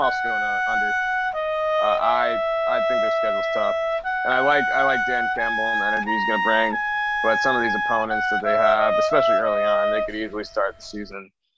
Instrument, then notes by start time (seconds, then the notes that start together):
clarinet
0.00 F#5
1.33 D#5
1.99 E5
4.03 F#5
5.36 G#5
6.05 A#5
6.71 G#5
8.08 F#5
8.43 E5
8.76 D#5
9.09 E5
9.41 D#5